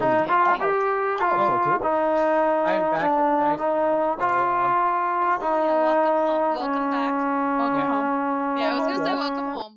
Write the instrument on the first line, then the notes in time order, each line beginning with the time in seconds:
trombone
0.00 D#4
0.28 F4
0.59 G4
1.20 F4
1.82 D#4
3.00 D4
3.58 D#4
4.20 F4
5.40 D#4
6.59 C#4